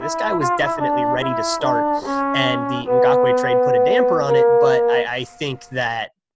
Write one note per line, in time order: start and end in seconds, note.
0.00 0.40 E4
0.40 0.61 F4
0.62 0.78 E4
0.78 1.19 D4
1.21 1.61 E4
1.61 2.02 D4
2.05 2.84 C#4
2.84 4.25 B3
4.25 5.06 A#3